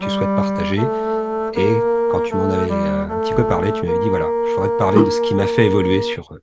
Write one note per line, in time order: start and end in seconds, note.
0.00 0.75 G3
0.76 1.52 A3
1.54 2.29 A#3
2.29 2.67 A3
2.68 3.06 G3
3.07 3.84 A3
3.86 6.16 A#3